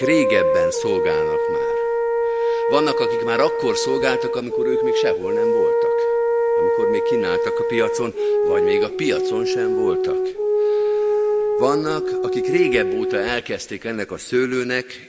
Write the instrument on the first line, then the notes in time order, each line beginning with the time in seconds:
horn
0.00 C5
0.73 A#4
4.48 A4
5.20 A#4
8.14 G#4
8.89 F#4
10.34 G#4
11.85 F#4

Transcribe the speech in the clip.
régebben szolgálnak már. Vannak, akik már akkor szolgáltak, amikor ők még sehol nem voltak. Amikor még kínáltak a piacon, vagy még a piacon sem voltak. Vannak, akik régebb óta elkezdték ennek a szőlőnek,